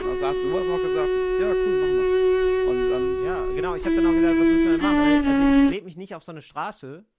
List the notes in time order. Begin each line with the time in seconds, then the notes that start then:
0.00 F#4
3.84 E4
4.81 D4
5.23 C#4